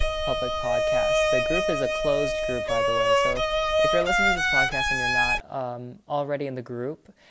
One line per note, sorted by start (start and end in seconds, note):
0.00 2.68 D#5
2.68 3.35 C#5
3.36 4.03 D#5
4.06 4.36 F5
4.36 4.70 F#5
4.71 5.39 G#5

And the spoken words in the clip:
public podcast. The group is a closed group, by the way. So if you're listening to this podcast and you're not um, already in the group,